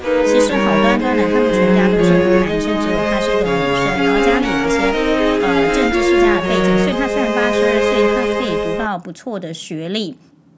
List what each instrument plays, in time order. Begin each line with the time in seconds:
0.00 cello A#3, violin D#4 B4, viola G#4
0.24 cello G#3
0.49 cello G3, viola D#4, violin A#4 C#5
0.98 cello G#3, violin G#4 C5
1.51 cello F#3
1.96 cello F3, viola F4, violin C#5
2.21 cello F#3
2.46 cello G#3, viola D#4, violin D#5
2.95 viola G#4, violin C5
3.44 cello C#3, violin C#5 F5
3.95 viola C#4, cello C#4, violin G#4
4.16 cello C4
4.42 cello A#3, violin A#4 F#5
4.68 violin F5
4.91 cello C4, viola D#4, violin D#5
5.17 violin G#4
5.40 cello C#4, viola C#4, violin F5
5.66 cello C4, viola D#4
5.90 cello A#3, viola F4, violin C#5
6.19 cello G#3
6.42 cello F#3, viola A#4, violin D#5
6.90 cello G#3, viola G#4, violin C5